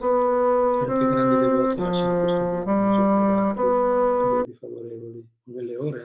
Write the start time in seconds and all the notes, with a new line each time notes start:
0.00 B3
0.86 C4
1.77 F3
2.65 G3
3.55 B3